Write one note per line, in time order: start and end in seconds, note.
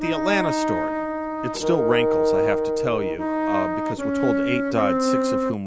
0.00 1.58 D#4
1.60 3.17 D#3
3.17 3.96 D#4
3.97 4.74 C#4
4.74 5.53 C4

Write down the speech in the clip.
the Atlanta story, it still rankles, I have to tell you, uh, because we're told eight died, six of whom